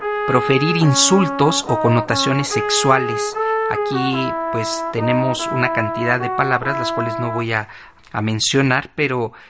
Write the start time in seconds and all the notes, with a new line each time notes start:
0.00 G#4
0.82 C#4
1.67 D#4
2.07 C#4
2.50 G#4
3.34 A4
3.73 G#4
3.93 F#4
4.13 E4
4.97 D#4
5.38 E4
6.19 F#4
6.64 E4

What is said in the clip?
Proferir insultos o connotaciones sexuales. Aquí pues tenemos una cantidad de palabras las cuales no voy a, a mencionar, pero